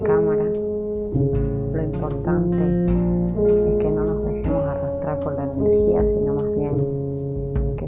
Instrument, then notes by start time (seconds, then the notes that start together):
tuba
0.00 G#3
1.14 C#3
2.25 F3
3.34 G#3
4.46 C#4
5.59 G#3
6.71 C#3